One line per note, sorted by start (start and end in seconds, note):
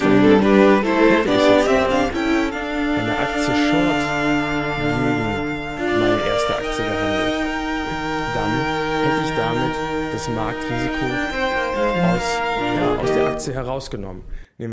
0.00 0.83 G3
0.00 0.20 B3
0.00 0.41 D4
0.00 0.21 G4
0.21 0.40 C4
0.21 0.42 A4
0.40 0.81 D4
0.40 0.81 G4
0.40 0.84 B4
0.81 1.25 A3
0.81 1.25 E4
0.81 1.23 A4
0.81 1.26 C5
1.25 1.66 B3
1.25 1.67 D4
1.25 2.11 G4
1.25 1.66 D5
1.66 2.08 C4
1.66 1.88 C4
1.66 1.87 E5
1.90 2.11 D4
1.90 2.11 F5
2.11 2.53 C#4
2.11 2.53 E4
2.11 5.87 A4
2.11 2.51 G5
2.51 3.78 D4
2.51 5.78 D4
2.51 6.60 F5
3.78 5.77 D3
5.77 6.19 D4
5.77 6.20 F4
5.87 6.60 D5
6.20 6.58 A#3
6.20 7.44 A#4
6.58 7.84 D#4
6.58 7.44 D#5
6.58 10.69 G5
7.44 12.58 D#4
7.44 11.32 A#4
7.90 10.47 D#3
10.47 11.09 D#4
10.69 10.90 F5
10.92 11.75 G5
11.09 11.30 D4
11.31 11.52 C4
11.31 12.17 C5
11.52 11.73 A#3
11.75 11.94 G#3
11.75 13.01 F5
11.94 12.15 F3
12.17 12.56 A#3
12.17 12.79 A#4
12.56 12.98 A#2
12.56 13.00 D4
12.79 13.00 G#4
13.01 13.44 D#3
13.01 13.43 A#3
13.01 13.43 G4
13.01 13.45 D#5